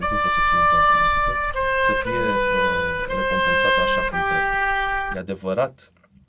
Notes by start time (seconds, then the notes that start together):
0.00 D5
1.54 C5
2.05 B4
3.08 C5
4.11 G4